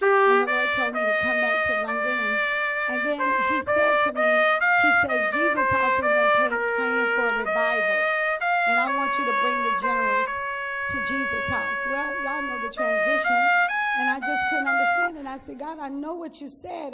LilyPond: \new Staff \with { instrumentName = "trumpet" } { \time 4/4 \tempo 4 = 127 g'4 d''4 dis''2 | d''2~ d''8. c''4 d''16~ | d''8. dis''4 f''4 dis''8 d''8 c''16~ | c''8. d''4 ais'2 dis''16~ |
dis''4.~ dis''16 f''4 cis''4~ cis''16~ | cis''8. c''4 cis''2~ cis''16~ | cis''2. dis''4 | f''4 gis''4 fis''4 f''4 | }